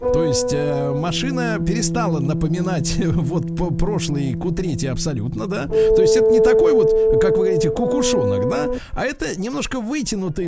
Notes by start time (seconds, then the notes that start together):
0.01 B3
1.03 E3
5.69 A3
7.74 B3